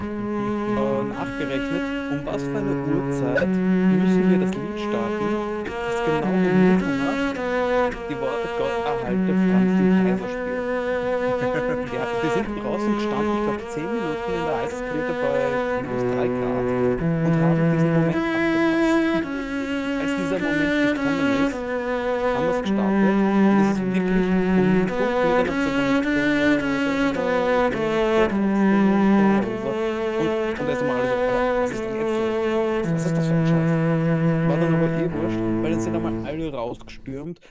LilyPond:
\new Staff \with { instrumentName = "cello" } { \time 4/4 \tempo 4 = 53 gis4 cis'4 cis4 fis4 | gis4 ais8 fis8 cis'8 b8 ais4 | fis4 b4. ais8 gis4 | ais4 b4 b,4 e4 |
e'4 cis'4 d'8 cis'8 b4 | g4 fis4 b8 cis'8 d'8 cis'8 | b8 a8 g4 a4 b4 | a4 e2 a,4 | }